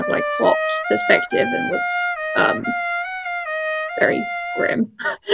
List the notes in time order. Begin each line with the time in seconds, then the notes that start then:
0.00 D5
0.43 D#5
0.84 F5
1.30 G5
1.72 F5
2.15 D#5
2.63 F5
3.04 F#5
3.24 F5
3.45 D#5
3.89 F5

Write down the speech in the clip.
of like hopped perspective and was um very grim,